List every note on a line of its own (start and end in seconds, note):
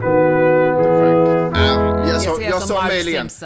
0.00 0.76 D#3
0.00 1.52 B3
0.00 0.76 F#4
0.00 0.77 B4
0.76 1.52 E3
0.76 1.51 E4
0.76 1.51 G#4
1.51 2.29 E2
1.51 2.28 G#3
1.51 2.27 B3
1.51 2.27 E4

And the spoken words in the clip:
då Frank... Ah, jag, sa, jag sa möjligen...